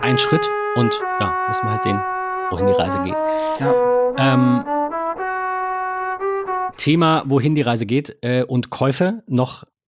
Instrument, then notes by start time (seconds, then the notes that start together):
trombone
0.00 G#4
1.00 F#4
2.57 B3
2.84 C#4
3.08 D#4
3.63 B3
4.13 C#4
4.65 D4
4.90 E4
5.17 F#4
6.19 G4
6.46 F#4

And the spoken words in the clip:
ein Schritt und ja, müssen wir halt sehen, wohin die Reise geht. Ja. Ähm, Thema, wohin die Reise geht äh, und Käufe noch